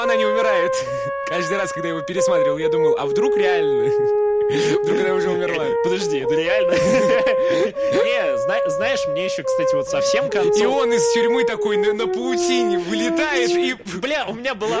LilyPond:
\new Staff \with { instrumentName = "horn" } { \time 4/4 \tempo 4 = 140 c''2 cis''2~ | cis''4 c''4 ais'4 gis'4~ | gis'1~ | gis'4 ais'4 gis'8 ais'8 c''4~ |
c''2 cis''2~ | cis''2 c''4 cis''4 | gis'4 ais'2 gis'4 | fis'8 f'4. e'4 f'4 | }